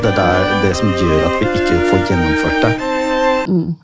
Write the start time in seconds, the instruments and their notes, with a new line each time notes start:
0.00 cello B3, viola D4, violin D5 G5
0.72 cello C4, viola G4, violin C5 D#5
1.41 cello D4, viola F4, violin F5
1.74 violin A#4
2.07 viola D#4, cello D#4, violin G5
2.43 viola D4
2.60 viola D#4
2.78 cello C4, violin C5 A5